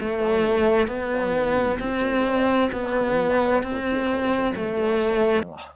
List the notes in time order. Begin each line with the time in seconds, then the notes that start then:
0.00 A3
0.87 B3
1.79 C4
2.72 B3
3.62 C4
4.55 A3